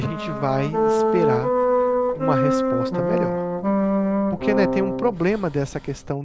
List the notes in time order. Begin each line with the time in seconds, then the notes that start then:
0.00 G#3
0.71 A3
1.40 B3
2.18 C4
2.90 F3
3.62 G3
4.38 C3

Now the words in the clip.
gente vai esperar uma resposta melhor. Porque, né, tem um problema dessa questão